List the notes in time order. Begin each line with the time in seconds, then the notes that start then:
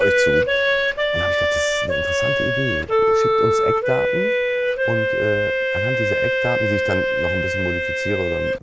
0.00 B4
0.46 C#5
0.96 D5
1.89 C#5
2.88 A4
3.82 B4
4.77 C5